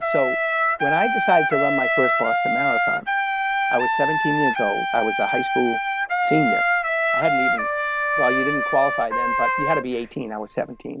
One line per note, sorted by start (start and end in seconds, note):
0.00 0.76 E5
0.79 1.51 G5
1.51 2.24 E5
2.24 3.00 F5
3.06 3.79 G5
3.79 4.55 A5
4.55 6.07 G5
6.09 6.83 F5
6.83 7.21 E5
7.22 7.57 F5
7.57 9.09 D5
9.10 9.86 C5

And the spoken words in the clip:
So, when I decided to run my first Boston Marathon, I was 17 years old. I was a high school senior. I hadn't even, well, you didn't qualify then, but you had to be 18. I was 17.